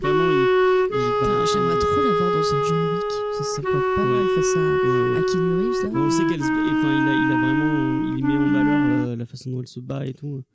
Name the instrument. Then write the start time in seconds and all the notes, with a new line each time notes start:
clarinet
0.02 F#4
0.88 G#4
3.62 F#4
5.90 E4
6.38 D#4
8.18 D4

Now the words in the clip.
vraiment il, il va. J'aimerais un- trop la voir dans un John Wick. Ça, ça pourrait être pas Ouais. mal face à, Ouais, ouais. à Keanu Reeves là. Mais on sait qu'elle, et, enfin, il a, il a vraiment, il met en Mm. valeur euh, la façon dont elle se bat et tout.